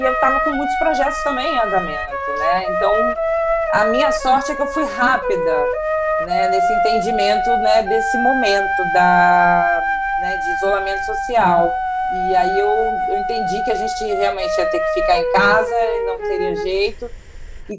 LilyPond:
\new Staff \with { instrumentName = "flute" } { \time 4/4 \tempo 4 = 115 dis''4 fis''4 dis''2 | cis''4 dis''4 e''4 dis''4 | cis''2 b'4 dis''4 | f''4. fis''4. g''4~ |
g''1~ | g''4.~ g''16 fis''2~ fis''16~ | fis''2. f''8 dis''8~ | dis''4 b'4 ais'4 gis'4 | }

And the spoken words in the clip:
e eu estava com muitos projetos também em andamento, né? Então, a minha sorte é que eu fui rápida né, nesse entendimento né, desse momento da, né, de isolamento social. E aí eu, eu entendi que a gente realmente ia ter que ficar em casa não teria jeito. E